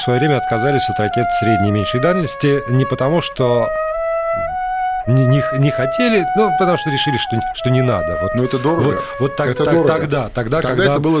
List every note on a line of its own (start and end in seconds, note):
0.00 1.10 F#5
1.10 1.65 F5
1.65 2.21 D#5
2.23 3.35 C#5
3.36 3.92 D#5
3.92 4.47 E5
4.47 5.03 F#5
5.03 5.59 D#5
5.60 6.16 E5
6.16 6.71 F#5
6.71 7.25 G#5
7.25 7.53 F#5
7.58 7.85 E5
7.85 8.41 D#5
8.41 9.53 C#5
9.53 10.09 B4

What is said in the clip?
свое время отказались от ракет средней и меньшей дальности не потому, что не, не, не хотели, ну, потому что решили, что, что не надо. Вот, ну, это дорого. Вот, вот так, это так, дорого. тогда, тогда, тогда когда, это было